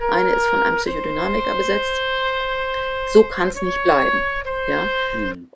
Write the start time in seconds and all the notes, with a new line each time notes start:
0.00 A#4
0.85 C5
3.55 C#5
4.45 C5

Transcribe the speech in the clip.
eine ist von einem Psychodynamiker besetzt. So kann es nicht bleiben. Ja? Mhm.